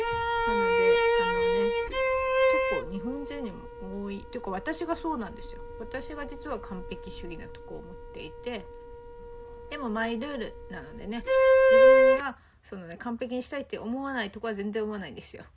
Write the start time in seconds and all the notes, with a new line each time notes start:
0.00 A#4
1.91 C5
2.82 A#4
11.26 C5